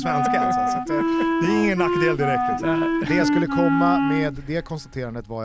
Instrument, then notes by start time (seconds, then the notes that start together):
clarinet
0.00 B3
0.85 E4
1.74 F4
2.16 B3
2.60 E4
3.05 D4
3.45 C#4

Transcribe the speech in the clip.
svenska alltså. Så att, eh, det är ingen nackdel direkt liksom. Det jag skulle komma med det konstaterandet var